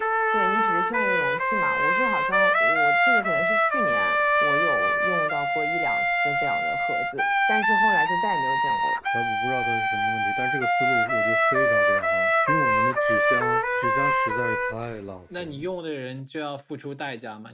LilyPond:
\new Staff \with { instrumentName = "trumpet" } { \time 4/4 \tempo 4 = 130 a'2 b'4 c''4~ | c''4 d''8 e''8 f''4 e''4 | d''2.~ d''8 f''8~ | f''2.~ f''8 g''8~ |
g''8 a''4 ais''2 g''8~ | g''2. f''4 | e''4 d''4 e''4 c''4 | d''4 a'8 b'8 c''4 b'4 | }